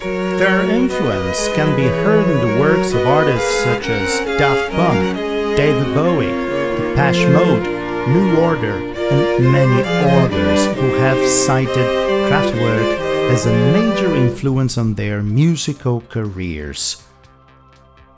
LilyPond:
<<
  \new Staff \with { instrumentName = "violin" } { \time 4/4 \tempo 4 = 134 cis''2 dis''2 | cis''2~ cis''8 dis''4 f''8~ | f''8 fis''4 f''4 dis''8 f''16 fis''16 dis''8~ | dis''4. cis''2 c''8~ |
c''4 ais'2. | d''4 c''4 f''8 dis''8 d''4 | c''2 dis''4 d''4 | c''8 d''8 dis''4 d''2 | }
  \new Staff \with { instrumentName = "violin" } { \time 4/4 ais'2 b'2~ | b'4. ais'4 b'4.~ | b'8 ais'4 gis'4 ais'4 gis'8~ | gis'4 fis'8 f'2~ f'8~ |
f'1 | ais'4 c''4 d''8 c''8 b'4 | g'2 c''4. b'8 | c''2. b'4 | }
  \new Staff \with { instrumentName = "viola" } { \time 4/4 fis'2. gis'4~ | gis'4. fis'2 gis'8~ | gis'8 cis'2.~ cis'8~ | cis'8 c'2 ais4. |
a4 d'2. | f'4. g'8 gis'4 d'4 | dis'2 g'4.~ g'16 f'16 | dis'8 f'8 g'4 gis'4 g'8 f'8 | }
  \new Staff \with { instrumentName = "cello" } { \time 4/4 fis2 b8 ais8 gis8 fis8 | e4. fis4 b4 ais8 | gis8 ais8 c'8 cis'4 fis4 gis8~ | gis4. ais4 cis8 dis8 f8~ |
f4 ais,2. | ais4 gis8 g8 f4 g4 | c2 c'4 g4 | gis4 dis4 f4 g4 | }
>>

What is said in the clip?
Their influence can be heard in the works of artists such as Daft Punk, David Bowie, Depeche Mode, New Order, and many others who have cited Kraftwerk has a major influence on their musical careers.